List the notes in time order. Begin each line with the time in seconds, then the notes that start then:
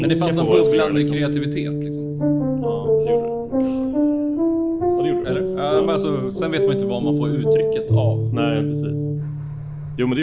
0.00 E3
0.46 A3
0.89 D3
2.20 D4
2.40 C4
2.62 A#3
2.85 A3
3.05 A#3
3.51 C4
3.93 D4
4.36 E4
4.80 F4
5.27 F#3
5.69 G3
6.37 F#3
6.57 G3
7.00 D3
7.43 A3
7.89 A2
8.32 D3